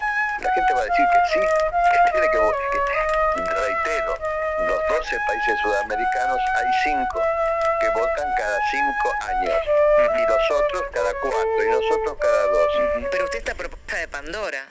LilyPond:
\new Staff \with { instrumentName = "flute" } { \time 4/4 \tempo 4 = 143 gis''4 fis''4 f''4 dis''4 | f''4 dis''4 cis''4 dis''4 | e''2 dis''2 | gis''2 fis''2~ |
fis''4 e''2~ e''8 fis''8 | gis''2 fis''8 e''8 d''4 | e''4 d''8 cis''8 b'8 cis''8 a'4~ | a'4 d''2 cis''4 | }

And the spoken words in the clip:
la gente va a decir que sí, que tiene que, que reitero, los 12 países sudamericanos hay 5 que votan cada 5 años y los otros cada 4 y nosotros cada 2. Pero usted está de Pandora.